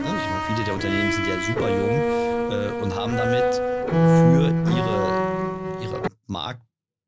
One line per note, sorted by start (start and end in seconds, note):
0.00 0.78 D#4
0.79 1.57 E4
1.59 3.11 A#3
3.11 3.89 B3
3.91 4.69 E3
4.70 6.06 F#3